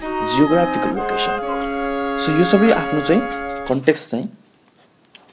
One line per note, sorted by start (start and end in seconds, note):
0.00 0.47 D#4
0.00 0.47 F#4
0.00 0.93 D#5
0.00 0.46 A#5
0.46 0.94 C4
0.46 0.94 D#4
0.46 0.92 G#5
0.94 1.40 G#3
0.94 3.73 G#4
0.94 1.41 C5
0.94 1.36 F#5
1.36 3.73 C#4
1.36 3.73 C#5
1.36 3.69 F5